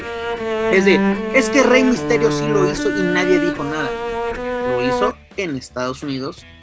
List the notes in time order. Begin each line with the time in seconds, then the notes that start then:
0.00 A#3
0.37 A3
0.76 G3
1.16 A3
1.95 D3
2.76 D4
3.56 A#3
4.35 B3